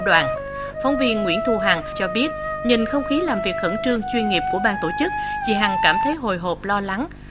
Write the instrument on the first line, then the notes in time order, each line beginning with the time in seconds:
flute
0.00 D#5
0.35 C#5
0.73 D#5
1.08 E5
1.80 D#5
3.24 E5
3.99 F#5
4.70 G#5
5.42 G5
5.60 A5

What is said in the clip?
đoàn. Phóng viên Nguyễn Thu Hằng cho biết, nhìn không khí làm việc khẩn trương chuyên nghiệp của ban tổ chức, chị Hằng cảm thấy hồi hộp lo lắng.